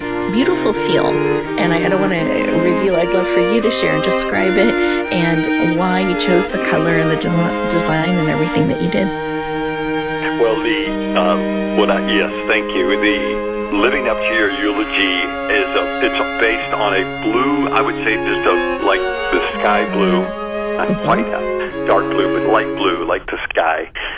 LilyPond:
<<
  \new Staff \with { instrumentName = "violin" } { \time 4/4 \tempo 4 = 83 ais'2. c''4 | d''4 dis''4 f''4 g''4 | f''4 dis''4 f''2 | g''2. dis''4~ |
dis''4 c''2 dis''4 | f''1~ | f''4 gis''4 fis''4 f''8 dis''8~ | dis''2 cis''2 | }
  \new Staff \with { instrumentName = "violin" } { \time 4/4 f'4 ais'8 gis'8 g'4 dis'4 | ais'4 c''4 ais'2~ | ais'8 gis'8 g'4 c''4 ais'4~ | ais'1~ |
ais'4 gis'2 c''4 | cis''1 | gis'4 cis''2.~ | cis''4 c''4 gis'2 | }
  \new Staff \with { instrumentName = "viola" } { \time 4/4 d'8 dis'8 f'4 dis'8 d'8 c'4 | f'4 g'4 f'4 dis'4 | d'4 dis'2 d'4 | dis'1~ |
dis'2. gis'4~ | gis'1 | cis'8 dis'8 f'4 fis'8 gis'8 ais'4 | gis'4. fis'8 e'2 | }
  \new Staff \with { instrumentName = "cello" } { \time 4/4 ais,8 c8 d4 dis4 gis4 | ais4 c'4 d'4 dis'4 | ais4 c'8 ais8 gis4 ais4 | dis2. g4~ |
g4 gis2. | cis'2. cis4~ | cis4. c'8 ais4 gis8 fis8 | gis2 cis2 | }
>>